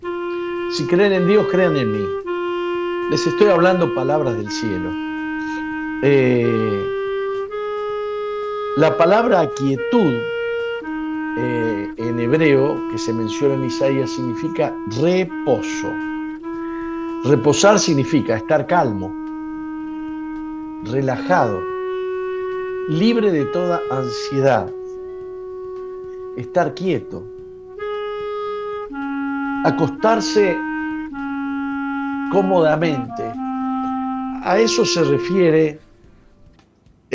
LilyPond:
\new Staff \with { instrumentName = "clarinet" } { \time 4/4 \tempo 4 = 54 f'4 g'4 f'2 | dis'4.~ dis'16 g'4 gis'4~ gis'16~ | gis'8. ais'4 dis'4 e'4~ e'16~ | e'4.~ e'16 dis'4 e'4~ e'16~ |
e'8. dis'2~ dis'16 cis'16 fis'8.~ | fis'4 gis'4 fis'2~ | fis'4 gis'4 cis'4 dis'4 | cis'4. c'16 ais16 c'4 f'4 | }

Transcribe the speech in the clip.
Si creen en Dios, crean en mí. Les estoy hablando palabras del cielo. Eh, la palabra quietud eh, en hebreo que se menciona en Isaías significa reposo. Reposar significa estar calmo, relajado, libre de toda ansiedad, estar quieto, acostarse cómodamente. A eso se refiere